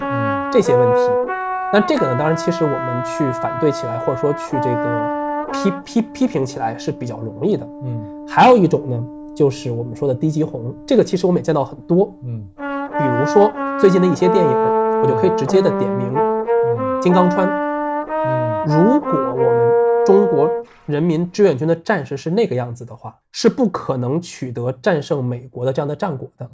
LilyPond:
\new Staff \with { instrumentName = "trombone" } { \time 4/4 \tempo 4 = 93 cis'4 b4 fis'4 e'4~ | e'2. d'4~ | d'8 cis'8 d'2.~ | d'1~ |
d'2.~ d'8 cis'8 | d'4 cis'4 a2 | g4 a8 ais8 c'8 d'4. | dis'4 d'8 c'8 ais2 | }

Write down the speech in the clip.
嗯。这些问题。那这个呢，当然其实我们去反对起来，或者说去这个批批批评起来是比较容易的。嗯。还有一种呢，就是我们说的低级红，这个其实我们也见到很多，嗯。比如说最近的一些电影，我就可以直接的点名嗯。金刚川。嗯。如果我们中国人民志愿军的战士是那个样子的话，是不可能取得战胜美国的这样的战果的。